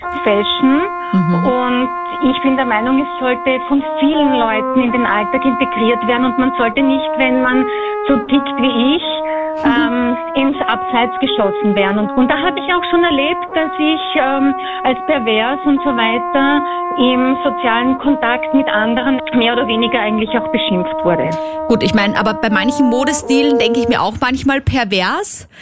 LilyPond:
\new Staff \with { instrumentName = "trombone" } { \time 4/4 \tempo 4 = 80 f'1~ | f'4 dis'8 d'8 c'8 f'4.~ | f'4 dis'4 gis'4 cis'4 | dis'4 e'4 fis'4 gis'4 |
cis'4 f'4 fis'2~ | fis'4 f'2. | dis'2 f'4 dis'4~ | dis'2 d'4 ais4 | }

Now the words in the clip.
Fashion und ich bin der Meinung, es sollte von vielen Leuten in den Alltag integriert werden und man sollte nicht, wenn man so tickt wie ich, ähm, ins Abseits geschossen werden. Und, und da habe ich auch schon erlebt, dass ich ähm, als pervers und so weiter im sozialen Kontakt mit anderen mehr oder weniger eigentlich auch beschimpft wurde. Gut, ich meine, aber bei manchen Modestilen denke ich mir auch manchmal pervers.